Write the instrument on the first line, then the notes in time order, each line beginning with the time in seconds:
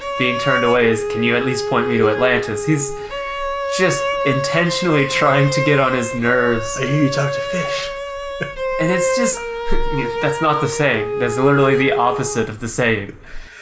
violin
0.00 C#5
0.79 G#4
3.10 C#5
4.64 C5
6.23 C#5
8.56 C5
9.33 A#4
10.91 G#4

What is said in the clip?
being turned away is, "Can you at least point me to Atlantis?" He's just intentionally trying to get on his nerves, I hear you talk to fish. and it's just that's not the saying. That's literally the opposite of the saying.